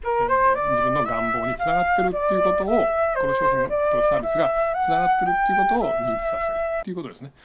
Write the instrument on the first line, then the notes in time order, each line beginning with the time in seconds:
flute
0.03 A#4
0.28 C5
0.54 D5
1.05 E5
1.58 F5
2.12 D5
2.66 E5
3.15 C5
3.69 D5
4.22 E5
4.74 F#5
5.25 G5
5.80 E5